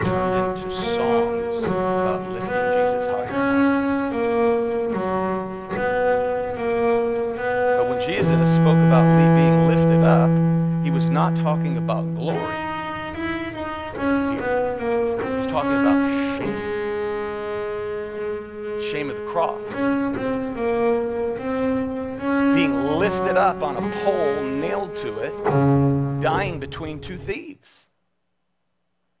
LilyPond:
\new Staff \with { instrumentName = "double bass" } { \time 4/4 \tempo 4 = 73 fis4 ais4 fis4 b4 | cis'4 ais4 fis4 b4 | ais4 b4 e2~ | e2. dis'4 |
e'8 dis'8 cis'8 b8 ais8 c'8 cis'4 | gis1 | cis'8 c'8 ais4 c'4 cis'4 | fis4 gis2 cis4 | }